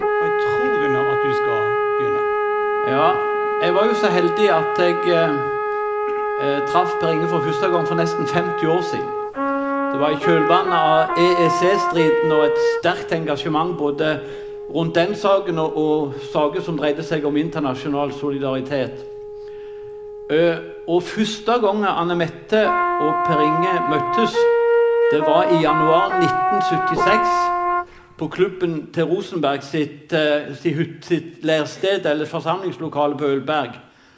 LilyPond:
\new Staff \with { instrumentName = "trombone" } { \time 4/4 \tempo 4 = 69 gis'1~ | gis'1~ | gis'2~ gis'8. cis'4 gis'16~ | gis'16 fis'8 f'4 ais'4 gis'4~ gis'16~ |
gis'1~ | gis'1~ | gis'2 f'2 | ais'4 dis'8 f'8 fis'4 f'4 | }